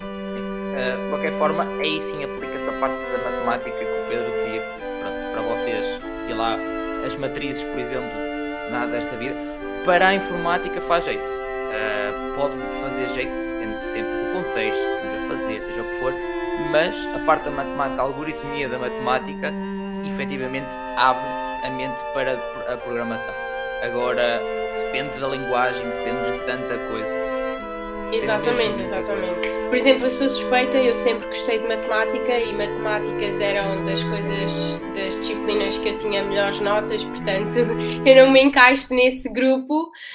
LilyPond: <<
  \new Staff \with { instrumentName = "violin" } { \time 4/4 \tempo 4 = 50 d''2 e''4 f''4 | g''4 e''4 f''2 | g''4 e''4. f''8 g''4~ | g''4 a''2 ais''4~ |
ais''4 a''2 g''4 | f''4 g''8 f''8 e''4. d''8 | c''4 d''4 c''4 b'4~ | b'4 a'2 gis'4 | }
  \new Staff \with { instrumentName = "violin" } { \time 4/4 b'2 c''2 | b'4 a'2. | g'2. c''4~ | c''2 d''2~ |
d''4 dis''4 d''4 c''4~ | c''4 d''4. c''8 b'4 | a'4 b'4 a'2 | gis'4 e'4 f'4 e'4 | }
  \new Staff \with { instrumentName = "viola" } { \time 4/4 g'2. a'4 | d'4 e'4 d'2~ | d'4 c'4. d'8 e'8 f'8 | g'8 e'8 f'2 g'4~ |
g'1 | a'4 g'4. a'16 ais'16 e'4~ | e'2. f'4 | e'8 d'8 c'4 b2 | }
  \new Staff \with { instrumentName = "cello" } { \time 4/4 g2 c'8 b8 a4 | b4 cis'4 d'2 | b4 c'2~ c'8 d'8 | e'8 c'8 f'8 e'8 d'8 c'8 ais8 a8 |
g4 c'4 ais2 | a4 b4 c'4 gis4 | a4 gis4 a4 d4 | e4 a4 d4 e4 | }
>>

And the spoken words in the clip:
Uh, de qualquer forma, aí sim aplica-se a parte da matemática que o Pedro dizia. Pronto, para vocês, via lá as matrizes, por exemplo, nada desta vida. Para a informática faz jeito. Uh, pode fazer jeito, depende sempre do contexto que estamos a fazer, seja o que for, mas a parte da matemática, a algoritmia da matemática, efetivamente abre a mente para a programação. Agora, depende da linguagem, depende de tanta coisa. Exatamente, exatamente. Por exemplo, eu sou suspeita, eu sempre gostei de matemática e matemáticas eram das coisas, das disciplinas que eu tinha melhores notas, portanto eu não me encaixo nesse grupo,